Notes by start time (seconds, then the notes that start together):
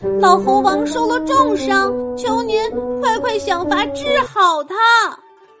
0.02 G3
0.44 C4
0.68 D4
0.90 D#4
1.35 D4
1.58 C4
1.80 B3
2.26 C4
2.46 A3
2.71 B3
3.15 C#4
3.63 D4
3.82 C#4
4.05 B3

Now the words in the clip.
老猴王受了重伤，求您快快想法治好他。